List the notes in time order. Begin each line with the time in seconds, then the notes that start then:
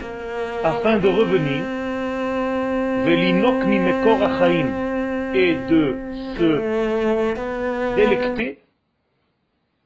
0.00 A#3
1.01 C4
6.37 A3
7.35 B3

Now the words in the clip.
afin de revenir Velinok mekor achaim, et de se délecter